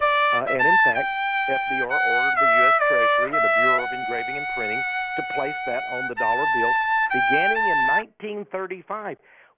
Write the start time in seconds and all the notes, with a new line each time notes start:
0.00 D5
0.46 E5
0.58 A5
0.94 G5
1.89 F#5
2.36 E5
2.79 D5
3.32 E5
3.78 F#5
6.16 A5
7.10 G5
7.55 A5